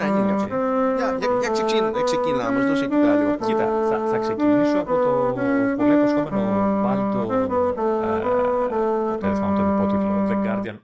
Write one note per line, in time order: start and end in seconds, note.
0.00 0.48 G3
0.49 1.20 C4
1.20 1.44 B3
1.44 1.92 A3
1.92 2.40 B3
2.42 2.89 C#4
2.89 3.38 D4
3.40 4.37 A3
4.37 4.85 D4
4.85 5.34 B3
5.34 5.77 C#4
5.77 6.26 D4
6.30 7.27 G3
7.28 7.48 C4
7.48 7.72 B3
7.76 8.21 A3
8.21 8.69 B3
8.69 9.18 A3
9.21 10.66 G3